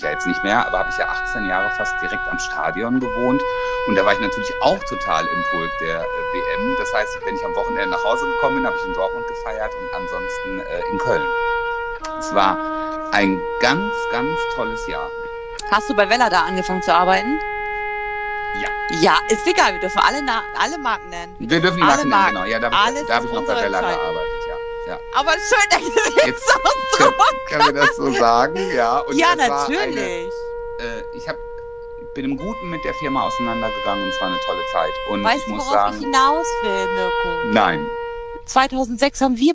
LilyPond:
\new Staff \with { instrumentName = "oboe" } { \time 4/4 \tempo 4 = 50 fis'2~ fis'8 b'4. | cis''4 b'4 ais'2 | b'4 ais'4 dis'4 ais'4~ | ais'4 gis'2.~ |
gis'2 cis''4 ais'4~ | ais'4 gis'8 ais'8 c''4 ais'4~ | ais'2. c''4~ | c''2 ais'2 | }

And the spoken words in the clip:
ja jetzt nicht mehr, aber habe ich ja 18 Jahre fast direkt am Stadion gewohnt. Und da war ich natürlich auch total im Pulk der äh, WM. Das heißt, wenn ich am Wochenende nach Hause gekommen bin, habe ich in Dortmund gefeiert und ansonsten äh, in Köln. Es war ein ganz, ganz tolles Jahr. Hast du bei Vella da angefangen zu arbeiten? Ja. Ja, ist egal. Wir dürfen alle, Na alle Marken nennen. Wir dürfen die Marken nennen, genau. Ja, da habe ich, da hab ich noch bei Bella gearbeitet, ja. ja. Aber schön, Jetzt können, können wir das so sagen, ja. Und ja, war eine, natürlich. äh, ich hab, bin im Guten mit der Firma auseinandergegangen und es war eine tolle Zeit. Und weißt ich du, muss worauf ich sagen, hinaus will, Mirko? nein. 2006 haben wir